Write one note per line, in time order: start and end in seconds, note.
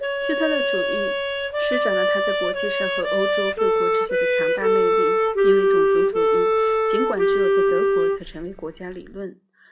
0.00 1.52 C#5
1.52 2.54 D5
2.54 3.03 C#5
3.03 3.54 D5
3.56 4.07 A4
4.08 4.60 B4
4.61 5.35 A4
5.35 6.12 G4
6.12 7.15 A4
7.16 8.19 G4